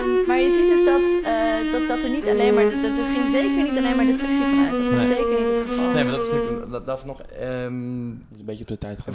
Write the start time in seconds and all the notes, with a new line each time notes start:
0.00 F#4
0.24 F4
1.22 D#4
2.22 G#3
2.71 C#4
3.67 C4
4.19 C#4
4.68 B3
5.16 A#3
5.67 B3
6.15 A#3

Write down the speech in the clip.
Um, maar je ziet dus dat, uh, dat, dat er niet alleen maar... Dat, er ging zeker niet alleen maar destructie van uit. Dat was nee. zeker niet het geval. Nee, maar dat is natuurlijk... Dat, dat is nog... Um, dat is een beetje op de tijd gaan.